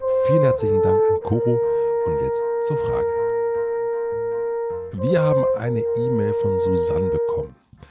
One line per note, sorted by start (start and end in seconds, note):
0.00 0.59 C5
0.59 1.21 A4
1.22 4.97 A#4
4.98 5.60 C5
5.64 7.50 A#4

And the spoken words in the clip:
Vielen herzlichen Dank an Coro. Und jetzt zur Frage. Wir haben eine E-Mail von Susanne bekommen.